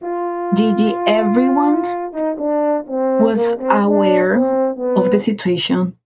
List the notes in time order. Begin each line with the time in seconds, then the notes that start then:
0.01 F4
2.12 D#4
2.37 D4
2.86 C4
3.33 A#3
3.58 C4
3.82 D4
4.31 C4
4.75 B3